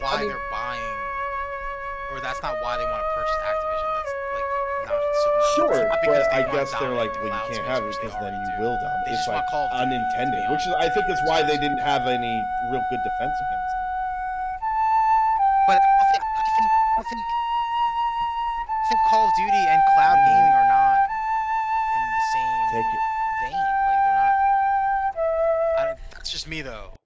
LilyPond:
\new Staff \with { instrumentName = "flute" } { \time 4/4 \tempo 4 = 74 cis''2. dis''4~ | dis''4 cis''4 d''4 e''4 | cis''2 fis''2~ | fis''1~ |
fis''2 a''4 g''4 | a''4 ais''2 a''4 | g''2 a''2~ | a''4 g''2 e''4 | }